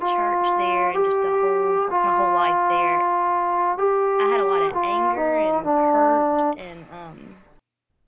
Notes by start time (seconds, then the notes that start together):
0.00 F4
0.94 G4
1.90 F4
3.78 G4
4.73 F4
5.16 D#4
5.63 D4